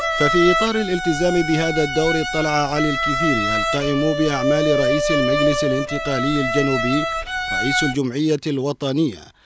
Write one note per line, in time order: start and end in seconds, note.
0.00 0.69 E5
0.70 2.74 F#5
2.74 3.78 E5
3.80 5.87 D5
5.87 7.25 E5
7.25 7.94 F#5